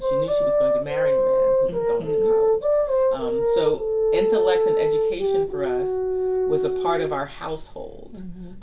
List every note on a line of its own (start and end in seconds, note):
0.00 0.27 C5
0.27 0.85 D5
0.87 1.72 C5
1.72 2.01 A#4
2.04 2.61 A4
2.61 2.88 D5
2.88 3.17 C5
3.19 3.76 A#4
3.78 5.18 A4
5.18 5.47 G4
5.48 7.21 F#4